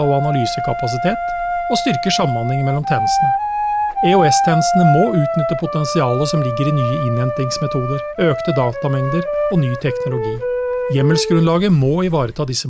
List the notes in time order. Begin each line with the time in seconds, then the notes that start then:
0.00 F5
2.83 G5
3.36 G#5
3.94 G5
4.50 F5
5.05 E5
5.62 D5
8.15 E5
8.72 C#5
9.25 D5
9.53 C#5
9.85 B4
10.10 A4
10.39 B4
10.94 A4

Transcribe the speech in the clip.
og analysekapasitet, og styrker samhandlingen mellom tjenestene. EOS-tjenestene må utnytte potensialet som ligger i nye innhentingsmetoder, økte datamengder og ny teknologi. Hjemmelsgrunnlaget må ivareta disse